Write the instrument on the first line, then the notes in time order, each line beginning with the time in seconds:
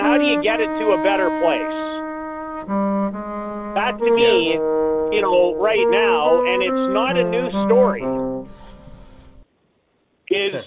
bassoon
0.00 D4
0.46 D#4
2.67 G3
3.12 G#3
3.98 A#3
4.43 D#3
5.75 A#3
6.21 B3
6.64 C4
7.08 F3
7.51 G3
7.99 C3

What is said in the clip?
how do you get it to a better place? That to me, yeah. you know, right now, and it's not a new story, is